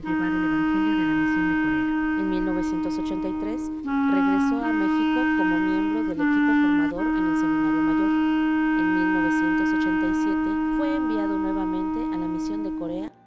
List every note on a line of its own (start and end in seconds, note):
0.03 3.84 D#4
3.84 4.60 C#4
4.60 6.14 D#4
6.15 6.92 D4
6.94 13.08 D#4